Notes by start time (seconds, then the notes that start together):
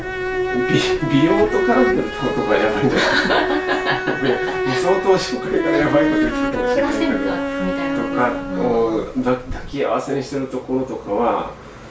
0.00 F#4
0.98 E4
1.47 F#4
1.94 G#4
2.93 F#4
5.57 E4
5.82 D#4
6.29 C#4
6.53 B3
6.80 C#4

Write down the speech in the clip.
美美容と絡んでるとことかやばいんじゃない？ねもう相当初回からやばいこと言ってるかもしプれないけど。ラセンタみたいなとか？だ抱き合わせにしてるところとかは